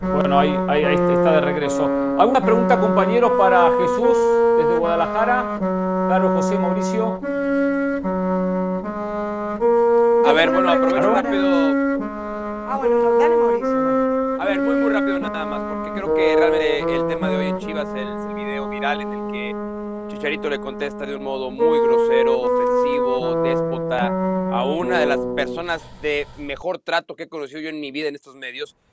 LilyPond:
\new Staff \with { instrumentName = "bassoon" } { \time 4/4 \tempo 4 = 75 fis4 f4 cis4 fis4 | b4 ais4 gis4 fis4~ | fis4 cis'4 fis4 gis4 | ais4 c'4 cis'4 gis4 |
ais4 c'4 cis'4 gis4 | dis4 e8 fis8 gis2~ | gis2. ais4 | b4 e4 fis4 b,4 | }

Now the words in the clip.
Bueno, ahí, está de regreso. ¿Alguna pregunta, compañeros, para Jesús desde Guadalajara? Caro José Mauricio. A ver, bueno, aprovecho rápido. Ah, bueno, no, dale Mauricio, dale. A ver, muy, muy rápido nada más, porque creo que realmente el tema de hoy en Chivas es el video viral en el que Chicharito le contesta de un modo muy grosero, ofensivo, déspota a una de las personas de mejor trato que he conocido yo en mi vida en estos medios,